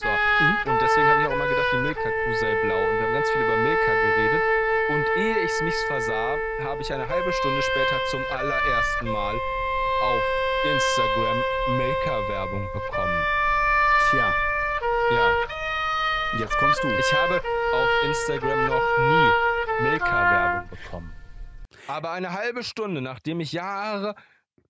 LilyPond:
\new Staff \with { instrumentName = "oboe" } { \time 4/4 \tempo 4 = 93 gis'4 a'4 b'4 a'4~ | a'1~ | a'2. c''4~ | c''4 d''4 c''2~ |
c''1 | d''2. ais'4 | dis''4. d''8 c''4 ais'4~ | ais'8 a'8 ais'4. a'8 f'4 | }